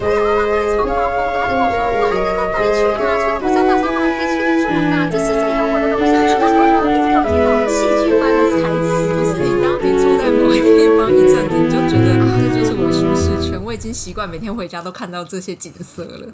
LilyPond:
<<
  \new Staff \with { instrumentName = "flute" } { \time 4/4 \tempo 4 = 141 dis''2 f''2~ | f''4 dis''2 e''4 | fis''4 gis''2. | e''2 fis''4 g''4 |
fis''4 e''4 d''4 c''4 | b'2 cis''8 b'8 a'4 | b'4 cis''4 b'4 a'8 g'8 | fis'2 e'2 | }
  \new Staff \with { instrumentName = "viola" } { \time 4/4 c''2 cis''2~ | cis''2 c''4 cis''4 | b'1 | a'1~ |
a'4 b'2 a'4 | gis'2. fis'4 | e'2 fis'4 e'4~ | e'4 dis'4 b2 | }
  \new Staff \with { instrumentName = "viola" } { \time 4/4 gis'1 | ais'2 gis'2 | fis'4 e'2 d'4 | cis'2 d'4 e'4 |
d'4 b4 e'2~ | e'2 f'4 cis'4 | b4 a4 fis4 b4 | c'4 b8 a8 g2 | }
  \new Staff \with { instrumentName = "tuba" } { \time 4/4 gis2 cis'4. c'8 | ais8 gis8 fis4 gis4 cis'4 | dis'4 e'2 e4 | a2 d'4 cis'4 |
d'4 gis2 a4 | e2 cis4 fis4 | gis4 a4 dis4 e4 | a,4 b,4 e4 e,4 | }
>>